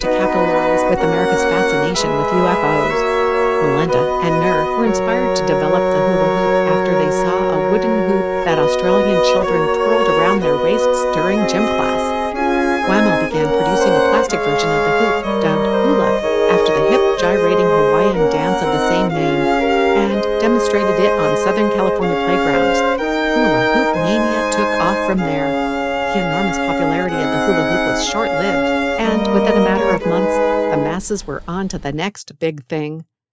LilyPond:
<<
  \new Staff \with { instrumentName = "violin" } { \time 4/4 \tempo 4 = 62 b'4 fis''4 e''2 | dis''4 cis''2.~ | cis''8. dis''4 cis''4 dis''4~ dis''16~ | dis''8. gis''4 fis''4 f''4 dis''16~ |
dis''2~ dis''8. fis''4 f''16~ | f''8. dis''2 f''4 g''16~ | g''8. gis''4~ gis''16 f''2 | fis''4 f''4 dis''8. cis''16 b'4 | }
  \new Staff \with { instrumentName = "flute" } { \time 4/4 fis'2 b'4 cis''4 | b'4 ais'2.~ | ais'8. b'4 cis''4 b'4 gis'16~ | gis'4.~ gis'16 ais'8 c''8 cis''4~ cis''16~ |
cis''16 c''8 cis''4 c''4 ais'4 gis'16~ | gis'16 ais'8 c''2 cis''8 c''8 ais'16~ | ais'8. c''4~ c''16 gis'2~ | gis'2 ais'4 gis'4 | }
  \new Staff \with { instrumentName = "horn" } { \time 4/4 dis'4 cis'4 gis'4 fis'4~ | fis'1~ | fis'1~ | fis'8. f'8 dis'8 cis'4 gis'4 ais'16~ |
ais'8. gis'8 g'8 gis'4 cis'8 dis'8 f'16~ | f'16 g'8 gis'2. dis'16~ | dis'2 cis'2 | dis'4 cis'4 ais4 dis'4 | }
  \new Staff \with { instrumentName = "bassoon" } { \time 4/4 b4 ais4 gis4 ais4 | b4 fis2.~ | fis8. b4 ais4 b4 c'16~ | c'8. cis'8 c'8 ais4 gis4 g16~ |
g8. dis4 gis4 ais8 c'8 cis'16~ | cis'8. gis2 cis'4 dis'16~ | dis'8. gis4~ gis16 cis4 cis'4 | c'4 cis'4 g4 gis4 | }
>>